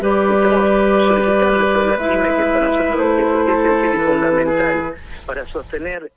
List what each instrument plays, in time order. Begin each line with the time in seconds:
0.00 bassoon G3, clarinet G4, oboe B4, flute D5
1.96 bassoon G#3, clarinet E4, flute E5
2.96 bassoon A3, flute C5
3.46 oboe A4
3.95 bassoon E3, flute B4
4.45 oboe G#4